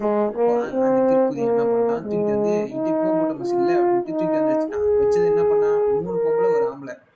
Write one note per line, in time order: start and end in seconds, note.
0.00 0.33 G#3
0.34 0.67 A#3
0.70 1.33 C4
1.33 2.01 A#3
2.02 2.68 G#3
2.68 3.36 D#4
3.39 4.04 F4
4.04 4.69 D#4
4.69 6.03 G#4
6.05 6.72 A#4